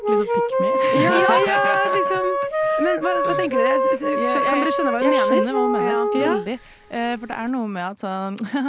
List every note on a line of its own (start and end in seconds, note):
0.00 0.24 G#4
0.24 0.49 A#4
0.49 1.49 C5
1.51 2.50 C#5
2.50 2.98 D#5
2.98 3.48 C#5
3.49 3.99 C5
4.00 4.97 C#5
4.97 5.47 C5
5.48 6.48 G#4